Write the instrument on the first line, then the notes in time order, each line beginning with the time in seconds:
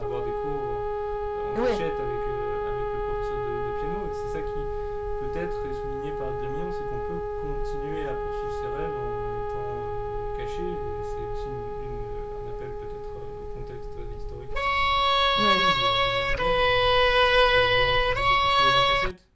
oboe
0.01 G#4
14.55 C#5
16.38 B4
18.15 C#5